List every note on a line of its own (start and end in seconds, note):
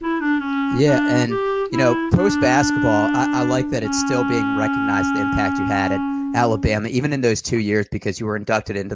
0.01 0.20 E4
0.20 0.39 D4
0.39 0.81 C#4
0.84 1.26 D4
1.27 1.69 G4
1.69 2.11 E4
2.14 3.80 D4
3.80 6.75 C#4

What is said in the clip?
Yeah, and you know, post basketball, I, I, like that it's still being recognized the impact you had at Alabama, even in those two years because you were inducted into